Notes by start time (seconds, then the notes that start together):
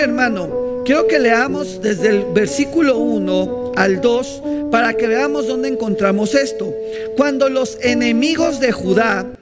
0.00 D4
0.25 C#4
0.50 B3
0.96 A3
1.47 F#3
1.98 B3
2.46 C#4
2.95 D4
3.45 B3
3.93 C#4
4.42 D4
4.90 A3
7.85 D4
8.36 C#4
8.84 B3